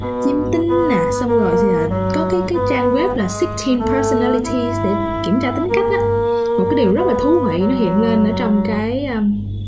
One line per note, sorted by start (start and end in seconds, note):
0.00 0.62 B2
0.67 1.27 B3
1.27 1.88 A#3
1.88 2.51 F#3
2.52 3.16 B3
3.17 3.78 G#3
3.78 4.41 A3
4.43 5.68 E4
5.68 6.94 A#3
6.95 7.58 B3
7.58 8.82 F#3